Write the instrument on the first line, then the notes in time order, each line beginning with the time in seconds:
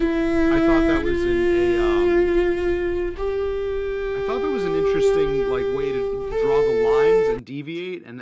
viola
0.00 E4
1.04 F4
3.17 G4
6.31 A4